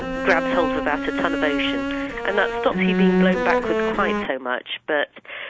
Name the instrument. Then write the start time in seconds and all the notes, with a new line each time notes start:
cello
0.00 C4
0.88 C#4
2.09 A#3
2.74 F#3
3.33 B3
3.62 A3
3.96 G#3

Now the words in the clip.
grabs hold of about a ton of ocean. And that stops you being blown backwards quite so much, but